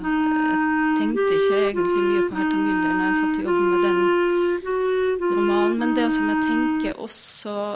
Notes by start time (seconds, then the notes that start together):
0.00 D#4
1.13 G4
1.72 F4
2.31 D#4
3.44 F4
4.62 F#4
5.18 F4
5.76 D#4